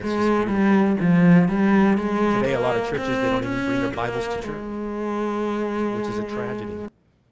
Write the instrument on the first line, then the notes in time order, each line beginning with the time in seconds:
cello
0.02 G#3
0.47 G3
1.00 F3
1.48 G3
1.97 G#3
2.44 A#3
2.97 C4
3.43 C#4
3.94 A#3
4.43 G#3